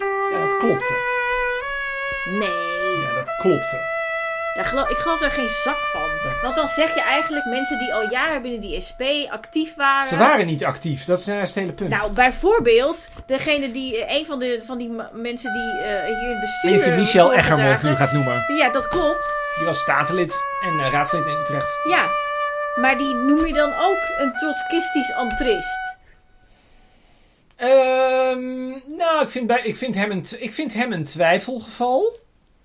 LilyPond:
\new Staff \with { instrumentName = "trumpet" } { \time 4/4 \tempo 4 = 74 g'4 b'4 cis''4 d''4 | e''2 d''2 | e''4 fis''4 e''2~ | e''1~ |
e''2. fis''4~ | fis''2 e''4 d''4~ | d''4 cis''4 d''2~ | d''4 e''4 fis''2 | }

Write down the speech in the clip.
Ja, dat klopte. Nee. Ja, dat klopte. Daar geloof, ik geloof daar geen zak van. Daar- Want dan zeg je eigenlijk mensen die al jaren binnen die SP actief waren. Ze waren niet actief, dat is juist het hele punt. Nou, bijvoorbeeld, degene die, eh, een van, de, van die mensen die eh, hier in het bestuur. Weet je, Michel Eggermond nu gaat noemen. Ja, dat klopt. Die was statenlid en eh, raadslid in Utrecht. Ja. Maar die noem je dan ook een trotskistisch antrist. Ehm, nou, ik vind, bij, ik, vind hem een, ik vind hem een twijfelgeval.